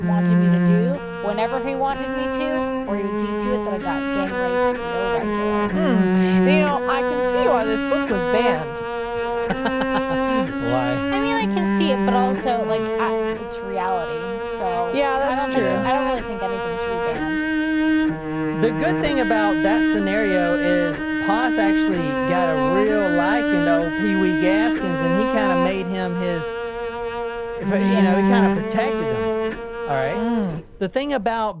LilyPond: \new Staff \with { instrumentName = "cello" } { \time 4/4 \tempo 4 = 63 f4 ais4 c'4 gis4 | cis'8 b8 ais8 gis8 fis4 b4 | cis'8 b8 ais4 c'4 cis'4 | g4 a4 ais2 |
c'4 ais4 dis'4 dis4 | dis'4 d'4 dis'4 c'4 | d'4 dis'4 c'4 ais4~ | ais4 g4 a4 ais4 | }